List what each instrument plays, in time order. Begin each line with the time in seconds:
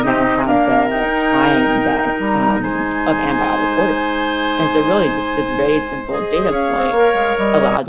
0.00 bassoon C4, clarinet D#4, oboe G4, flute D#5
0.37 oboe G#4
0.45 clarinet A#3, bassoon D4, oboe A#4, flute F5
0.86 clarinet D#4, bassoon D#4, flute G5
2.19 bassoon G3, flute A#5
2.62 bassoon G#3, oboe C5, flute G#5
6.07 clarinet G#4, flute D#5
6.48 bassoon C#4, oboe C#5, flute F5
6.76 bassoon C4
6.91 bassoon A#3, clarinet A#4
7.14 bassoon G#3
7.37 bassoon G3, flute D#5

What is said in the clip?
now have the time that um, of antibiotic order, and so really just this very simple data point allowed